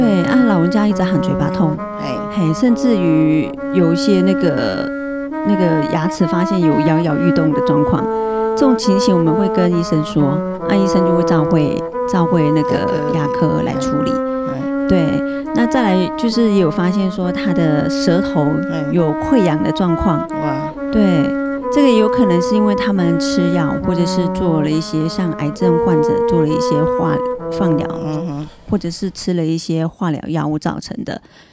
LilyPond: \new Staff \with { instrumentName = "bassoon" } { \time 4/4 \tempo 4 = 68 cis'4 fis4 gis4 cis4 | cis'2 dis'4 e'8 dis'8 | cis'8 b8 a4 b8 a8 gis8 fis8 | e4. b2 c'8~ |
c'8 cis'4 dis'4 gis4 cis'8~ | cis'4. dis'4 e'8 dis'8 cis'8~ | cis'8 b4. cis'4 fis4 | gis4 ais4 b4 e4 | }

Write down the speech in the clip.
对，啊，老人家一直喊嘴巴痛。哎嘿，甚至于有一些那个。那个牙齿发现有摇摇欲动的状况，这种情形我们会跟医生说，啊，医生就会召会召会那个牙科来处理。对，那再来就是也有发现说他的舌头有溃疡的状况。哇，对，这个也有可能是因为他们吃药，或者是做了一些像癌症患者做了一些化放疗，嗯哼，或者是吃了一些化疗药物造成的。